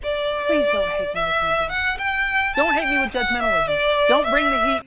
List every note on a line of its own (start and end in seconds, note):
0.03 1.14 D5
1.14 1.69 E5
1.69 1.97 F#5
1.98 2.53 G5
2.53 2.79 A5
2.79 3.07 G5
3.14 3.39 F#5
3.39 3.67 E5
3.67 4.23 D5
4.23 4.80 E5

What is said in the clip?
Please don't hate me with neglect. Don't hate me with judgmentalism. Don't bring the heat